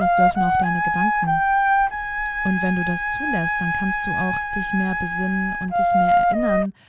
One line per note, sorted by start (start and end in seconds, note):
0.00 0.32 F5
0.34 0.62 F#5
0.62 1.25 G#5
1.26 1.89 G5
1.90 5.69 G#5
5.70 6.33 F5
6.33 6.64 D#5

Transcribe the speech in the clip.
das dürfen auch deine Gedanken. Und wenn du das zulässt, dann kannst du auch dich mehr besinnen und dich mehr erinnern,